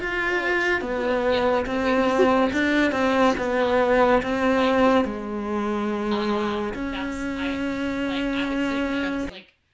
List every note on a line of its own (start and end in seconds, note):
0.00 0.81 F4
0.81 1.65 B3
1.66 2.50 C4
2.53 2.91 D4
2.91 3.33 C4
3.37 4.22 B3
4.22 5.04 C4
5.04 6.73 G#3
6.74 9.27 C#4